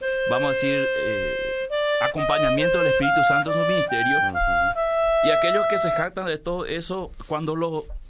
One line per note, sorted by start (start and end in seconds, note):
0.01 1.70 C5
1.70 2.13 D5
2.16 2.58 D#5
2.58 3.01 C5
3.01 3.44 F5
3.45 3.88 D5
3.88 4.31 G5
4.33 4.74 F5
4.74 6.04 E5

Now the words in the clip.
vamos a decir, acompañamiento del Espíritu Santo en su ministerio. Y aquellos que se jactan de todo eso, cuando lo